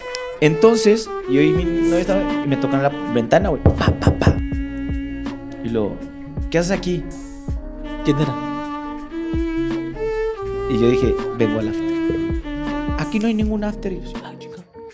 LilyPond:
\new Staff \with { instrumentName = "viola" } { \time 4/4 \tempo 4 = 145 b'4 a'4. g'8 fis'4 | e'4 d'4 cis'4 d'4 | cis'1~ | cis'1~ |
cis'2. d'4~ | d'2 e'2 | a'4 g'2~ g'8 d'8 | e'2 d'2 | }